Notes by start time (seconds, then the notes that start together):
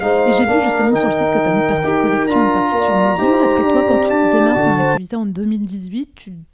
0.00 G#3 D#4 C5 F5
0.44 A#3 D4 A#4
0.91 D#3 D#4 G5
1.83 D#4 G4
2.27 D4 F4 A#5
2.71 A#3 D5
3.17 D#4 G4 C5
3.62 D4 D5
3.87 C4
4.09 D4 A5
4.54 D3 F#4
4.77 C5